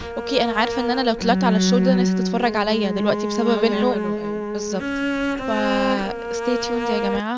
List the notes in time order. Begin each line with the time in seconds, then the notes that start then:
0.00 A#3
1.21 F#3
2.40 G#3
4.79 C#4
5.38 C4
6.00 A#3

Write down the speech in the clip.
okay أنا عارفة إن أنا لو طلعت على ال show ده ناس هتتفرج عليا دلوقتي بسبب إنه يعملوا أيوه. بالظبط. ف stay tuned يا جماعة.